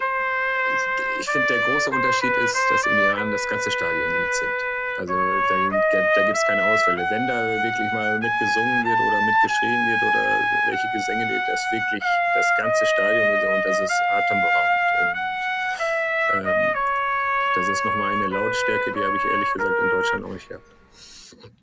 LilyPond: \new Staff \with { instrumentName = "trumpet" } { \time 4/4 \tempo 4 = 95 c''2 d''4 c''8 b'8 | c''8 d''8 b'2. | cis''4 dis''4 e''4 fis''4~ | fis''4 gis''4 a''4 gis''4~ |
gis''4 fis''2 f''4 | dis''2 f''2 | fis''4 e''4 dis''8 cis''4.~ | cis''4 b'4 cis''4 ais'4 | }